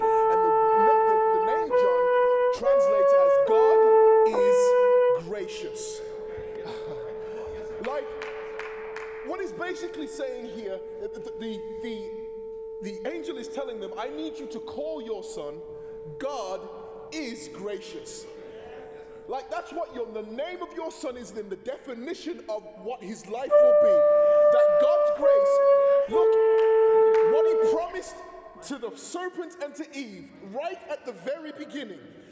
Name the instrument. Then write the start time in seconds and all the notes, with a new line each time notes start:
horn
0.00 A4
1.70 B4
2.62 C#5
3.46 A4
4.34 B4
5.23 A4
23.49 D5
25.20 C#5
26.10 A4